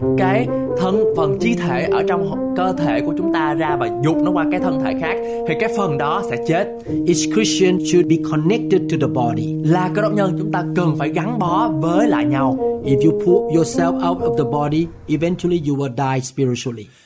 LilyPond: \new Staff \with { instrumentName = "tuba" } { \time 4/4 \tempo 4 = 131 c4 c'8 b8 a8 g8 f4 | g4 c'4 d'4 e'4 | f'4 d'4 c'4 ais4~ | ais2. dis4~ |
dis1~ | dis1~ | dis4 dis'4 d'4 c'8 ais8 | gis4 ais4 c'4 ais4 | }